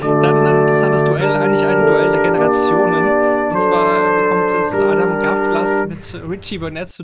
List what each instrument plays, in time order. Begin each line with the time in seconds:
0.00 tuba D3, trombone A3, horn F#4, trumpet D5
1.17 tuba G3, trombone D4, horn G4, trumpet A#4
1.78 tuba A3
2.35 tuba A#3, trumpet D5
3.51 tuba F#3, horn A4, trumpet C5
4.72 tuba G3, horn G4, trumpet A#4